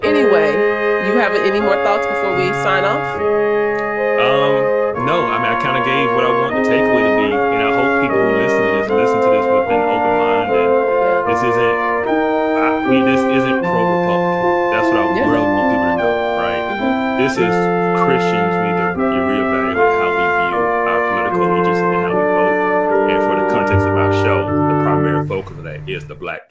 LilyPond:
<<
  \new Staff \with { instrumentName = "trumpet" } { \time 4/4 \tempo 4 = 76 dis''2 f''2 | dis''2~ dis''16 cis''4.~ cis''16~ | cis''16 dis''4 f''4 dis''4 f''8.~ | f''2~ f''16 d''4 g''8.~ |
g''4~ g''16 a''2~ a''8.~ | a''16 g''4.~ g''16 f''2 | e''4 f''4 d''4 c''4 | d''4 ais'2 a'4 | }
  \new Staff \with { instrumentName = "horn" } { \time 4/4 c''2 cis''2~ | cis''4 c''4~ c''16 ais'4.~ ais'16~ | ais'16 gis'2 ais'4 c''8.~ | c''16 ais'4 c''4 ais'4.~ ais'16~ |
ais'16 c''2. d''8.~ | d''4~ d''16 c''2~ c''8.~ | c''2~ c''8 ais'8 a'4~ | a'4. fis'8 g'4 fis'4 | }
  \new Staff \with { instrumentName = "trombone" } { \time 4/4 gis'1~ | gis'2~ gis'16 f'4.~ f'16~ | f'16 dis'4 cis'2 c'8.~ | c'16 d'4 c'8 f'4. dis'8.~ |
dis'16 g'4 f'2~ f'8.~ | f'4~ f'16 e'8. a'2 | g'4 f'2. | d'1 | }
  \new Staff \with { instrumentName = "tuba" } { \time 4/4 gis2 cis'4 cis4 | gis2~ gis16 ais4.~ ais16~ | ais16 c'4 cis'4 g4 a8.~ | a16 ais4 a4 ais4 dis'8.~ |
dis'16 c'4 f4 f'8 e'8 d'8 c'16~ | c'16 ais4 c'8. f2 | c'4 a4 ais4 f4 | fis4 g4 g,4 d4 | }
>>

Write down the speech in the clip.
anyway, you have any more thoughts before we sign off? Um, no, I mean, I kind of gave what I want the takeaway to be, and I hope people who listen to this listen to this with an open mind. And Yeah. this isn't, I, we this isn't pro Republican. That's what I Yeah, really want people to know, right? hmm This is Christians need to reevaluate how we view our political allegiances and how we vote. And for the Mhm. context of our show, the primary focus of that is the Black